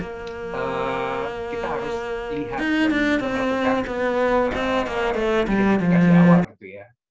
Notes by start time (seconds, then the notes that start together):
0.00 A#3
2.58 D#4
2.90 D4
3.19 C4
3.86 B3
4.54 C4
4.86 A#3
5.14 A3
5.47 G3
5.79 F3